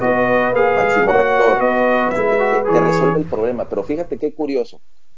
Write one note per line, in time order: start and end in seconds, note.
0.00 0.52 B3
0.00 0.54 F#4
0.00 1.05 B4
0.00 0.53 D#5
0.52 0.78 A#3
0.52 1.07 G#4
0.52 1.08 F5
0.81 1.07 G#3
1.05 1.59 A#3
1.05 2.13 F#4
1.05 1.58 C#5
1.05 1.60 F#5
1.58 2.12 B3
1.58 3.17 B4
1.58 2.10 D#5
2.10 2.67 G#3
2.10 2.39 E4
2.10 2.63 E5
2.39 2.64 F#4
2.64 3.20 E3
2.64 3.17 G#4
2.64 3.20 C#5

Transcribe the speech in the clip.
el máximo rector, este, te, resuelve el problema. Pero fíjate qué curioso.